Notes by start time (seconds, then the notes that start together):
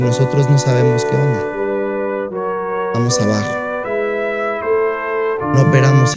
0.00 B3 D4 F#4 B4
0.76 A3
1.53 G3 B4
2.29 F#3 F#4 A#4 C#5
3.05 B3 B4 D5
3.83 G#3 E4 E5
4.61 A3 A4 C5
5.39 D3 F4 D5